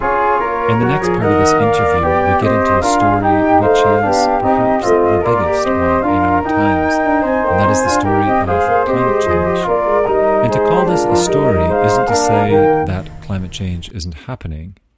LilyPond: <<
  \new Staff \with { instrumentName = "flute" } { \time 4/4 \tempo 4 = 149 cis''2. fis''4 | f''4 g''4 dis''4 f''4 | g''4 f''2 dis''4~ | dis''4 d''4 dis''4 f''4 |
g''2 gis''8 g''8 gis''4 | g''4 f''4 dis''2 | d''4 dis''4 c''4 ais'4 | dis''4 f''2 g''4 | }
  \new Staff \with { instrumentName = "flute" } { \time 4/4 gis'4 ais'2 dis''4 | d''2 c''4 ais'8 gis'8 | g'4 c''4 g'2 | f'4 ais'4 c''4 ais'4~ |
ais'2 c''2 | ais'8 dis''8 c''2. | ais'2 gis'8. g'16 f'4 | ais'4 c''4 ais'2 | }
  \new Staff \with { instrumentName = "trombone" } { \time 4/4 f'2 fis'8 gis'8 ais'4~ | ais'4 g'2 f'4 | dis'2 d'4 dis'4 | c'4 f'8 g'4. f'4 |
dis'2.~ dis'8 f'8 | g'4 gis'4 g'4 gis'8 g'8 | f'4 dis'2 d'4 | dis'2 d'4 ais4 | }
  \new Staff \with { instrumentName = "tuba" } { \time 4/4 cis'4 ais4 fis8 f8 dis4 | ais4 b4 c'4 d'4 | dis'4 a4 b4 c'4 | a4 ais4 c'4 d'4 |
dis'4. d'8 c'8 ais8 c'8 d'8 | dis'8 c'8 gis8 ais8 c'8 gis8 f4 | ais8 gis8 g4 gis4. f8 | g4 gis4 ais4 dis4 | }
>>